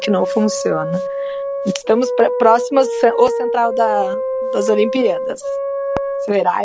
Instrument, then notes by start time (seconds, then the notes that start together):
horn
0.00 C#5
1.84 B4
2.70 A#4
3.62 C5
5.40 C#5